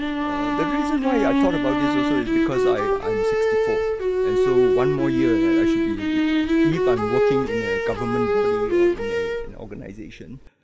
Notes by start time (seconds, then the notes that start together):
0.00 D4
1.02 C#4
1.50 D4
2.26 E4
2.52 F#4
2.77 G4
3.02 A4
3.99 F#4
4.98 E4
5.98 D#4
6.47 E4
6.74 F#4
6.97 G#4
7.47 A#4
7.95 G#4
8.70 F4
8.98 A#4